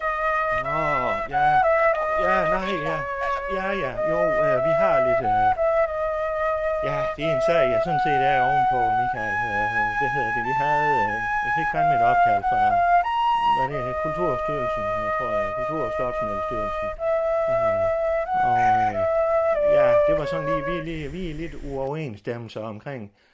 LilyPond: \new Staff \with { instrumentName = "flute" } { \time 4/4 \tempo 4 = 92 dis''4 e''4 fis''8 e''8 dis''4 | cis''2 dis''4 e''4 | fis''8 e''8 dis''2 e''4 | fis''2 gis''2 |
a''4 gis''4 f''4 fis''8 f''8 | ais''4 dis''2.~ | dis''2 e''2 | fis''4 e''4 d''4 cis''4 | }